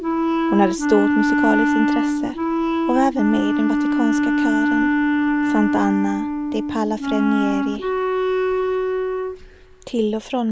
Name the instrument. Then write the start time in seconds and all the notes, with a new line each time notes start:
clarinet
0.00 E4
0.77 D4
2.33 E4
3.12 D4
6.98 C#4
7.79 F#4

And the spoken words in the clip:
Hon hade stort musikaliskt intresse och var även med i den vatikanska kören Santa Anna dei Palafrenieri till och från